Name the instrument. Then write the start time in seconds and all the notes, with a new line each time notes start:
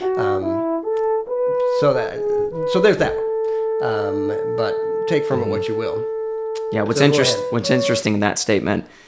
horn
0.00 F#4
0.41 E4
0.83 A4
1.27 B4
1.91 A4
2.12 G#4
2.51 B4
2.95 A4
7.18 B4
7.61 C#5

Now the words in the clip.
Um, so that so there's that. Um, but take from it what you will. Yeah, what's So go interest, what's interesting in that statement